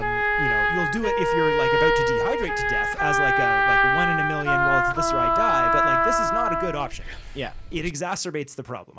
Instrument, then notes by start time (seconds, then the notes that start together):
oboe
0.00 G#4
1.02 A#4
2.46 G#4
2.97 G4
4.44 F4
4.94 E4